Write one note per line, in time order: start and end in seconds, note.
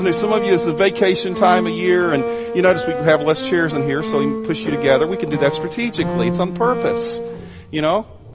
0.00 1.33 A#3
1.33 2.00 A3
2.00 2.67 A#3
2.69 3.34 B3
3.34 3.67 C4
3.67 3.99 A#3
3.99 4.65 A3
4.69 5.32 A#3
5.32 5.99 D#3
6.01 6.67 F3
6.67 7.33 A#3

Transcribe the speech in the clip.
I know some of you, this is vacation time of year, and you notice we have less chairs in here, so we push you together. We can do that strategically. It's on purpose, you know?